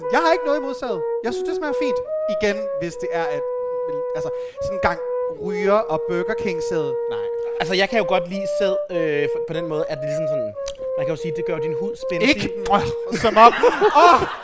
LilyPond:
\new Staff \with { instrumentName = "horn" } { \time 4/4 \tempo 4 = 145 b'2 ais'4 fis'4 | b'4 dis''4 cis''4 b'4~ | b'2. cis''4 | b'4 gis'4 ais'2~ |
ais'2. c''4 | d''4. c''8 ais'4 c''8 cis''8 | dis''4. cis''8 c''4 ais'4~ | ais'4 c''4 ais'2 | }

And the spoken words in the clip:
Jeg har ikke noget imod sæd. Jeg synes, det smager fint. Igen, hvis det er, at altså, sådan en gang ryger og Burger King sæd. Nej. Altså, jeg kan jo godt lide sæd øh, på den måde, at det ligesom sådan... Man kan jo sige, at det gør din hud spændstig. Ikke som op. Åh, oh,